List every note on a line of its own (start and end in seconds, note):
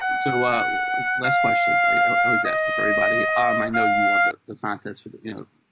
0.00 1.22 F#5
1.22 2.44 F5
2.44 3.68 D#5
3.73 4.31 F5